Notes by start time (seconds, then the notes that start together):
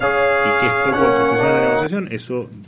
0.00 C#4 G#4 C#5 F5
0.93 A#3 C#4 F#5
1.38 D#4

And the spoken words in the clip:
y que es poco profesional la negociación, eso